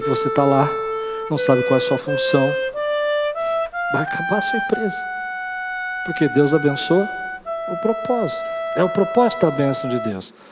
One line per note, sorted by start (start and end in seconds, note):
0.00 1.32 A4
1.34 2.01 B4
2.05 2.72 C5
2.73 3.33 D5
3.33 3.67 E5
3.71 4.04 F5
4.04 4.70 G5
4.70 7.40 F#5
7.44 10.12 E5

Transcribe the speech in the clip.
que você está lá, não sabe qual é a sua função. Vai acabar a sua empresa, porque Deus abençoa o propósito. É o propósito da bênção de Deus.